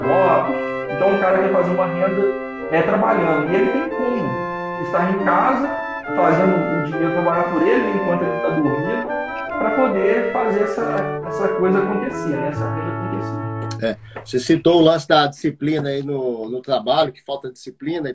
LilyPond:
<<
  \new Staff \with { instrumentName = "trumpet" } { \time 4/4 \tempo 4 = 139 c''4 e''4 g''4 e''4~ | e''2. f''4 | g''4 a''2. | ais''4 a''4 f''2 |
g''4 a''2 g''4 | a''4 g''4 f''4 e''4~ | e''4 d''4 cis''4 b'4~ | b'4 a'2. | }
  \new Staff \with { instrumentName = "horn" } { \time 4/4 g'4 c''4 d''4 c''4~ | c''2 ais'4 a'4 | c''1 | d''4 e''4 d''2 |
c''2 d''2 | cis''4 d''8 e''4 d''4. | cis''4 a'2. | gis'4 e'2. | }
  \new Staff \with { instrumentName = "trombone" } { \time 4/4 e'4 g'2.~ | g'2. f'4 | e'4 f'2.~ | f'4 e'4 a'2 |
g'4 f'2.~ | f'8 e'8 d'8 e'8 f'8 a'8 ais'4 | a'8 g'8 fis'4 e'4 fis'4 | e'8 d'8 cis'2. | }
  \new Staff \with { instrumentName = "tuba" } { \time 4/4 c4 c'4 b4 c'4~ | c'2 cis'4 d'4 | c'8 ais8 a8 g8 f4 f'4 | d'4 cis'4 d'2 |
e'4 f'8 e'8 d'8 c'8 ais4 | a4 b8 cis'8 d'4 g4 | a4 d4 a4 d4 | e4 a,2. | }
>>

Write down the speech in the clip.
de moto. Então, o cara quer fazer uma renda né, trabalhando. E ele tem como estar em casa, fazendo o dinheiro trabalhar por ele enquanto ele está dormindo, para poder fazer essa, essa coisa acontecer, né? essa renda acontecer. É, você citou o lance da disciplina aí no, no trabalho, que falta disciplina e